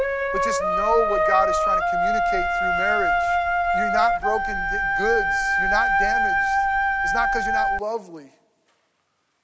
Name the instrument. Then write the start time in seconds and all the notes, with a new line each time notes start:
flute
0.00 C#5
0.60 D#5
1.79 F5
4.21 G5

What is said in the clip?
But just know what God is trying to communicate through marriage. You're not broken goods, you're not damaged. It's not because you're not lovely.